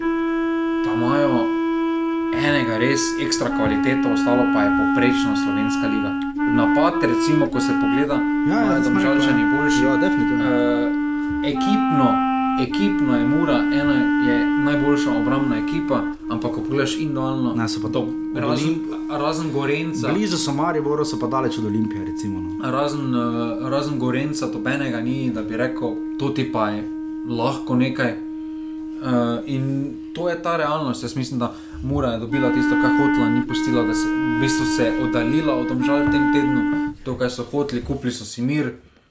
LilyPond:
\new Staff \with { instrumentName = "clarinet" } { \time 4/4 \tempo 4 = 52 e'2. cis'4~ | cis'4. d'8 e'8 cis'8 d'4~ | d'2 c'4 d'4~ | d'2 dis'2~ |
dis'1~ | dis'1~ | dis'1 | d'4 dis'2 d'4 | }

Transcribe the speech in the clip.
pa imajo enega res ekstra kvaliteto, ostalo pa je poprečna slovenska liga. Napad, recimo, ko se pogleda, Ja, ja, smo rekli, domžalčani ja. boljši. Ja, definitivno. Uh, ekipno ekipno je Mura, ena je najboljša obrambna ekipa, ampak ko pogledaš individualno, Ne, so pa to, razen, razen Gorenca. Blizu so Mariboru, so pa daleč od Olimpije. Recimo, no. Razen, uh, razen Gorenca, tobenega ni, da bi rekel, to ti pa je lahko nekaj. Uh, in to je ta realnost. Jaz mislim, da Mura je dobila tisto, kar hotela, ni pustila, da se v bistvu se oddaljila od omžal v tem tednu, to, kar so hoteli, kupili so si mir.